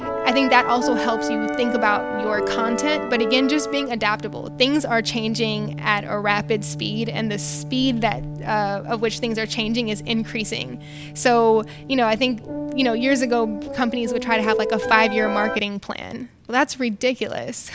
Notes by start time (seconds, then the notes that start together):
0.00 C#4 E4 A4 E5
0.77 D4 F#5
1.56 B3 B4
2.34 G3 E5
3.12 A3 C#4 A4
3.90 D3 D4 F#5
12.47 D4
13.64 C#4
14.03 B3 B4
14.43 A3
14.80 B3 G5
15.20 C#4 E4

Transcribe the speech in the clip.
I think that also helps you think about your content. But again, just being adaptable. Things are changing at a rapid speed, and the speed that uh, of which things are changing is increasing. So, you know, I think you know years ago companies would try to have like a five year marketing plan well, that's ridiculous.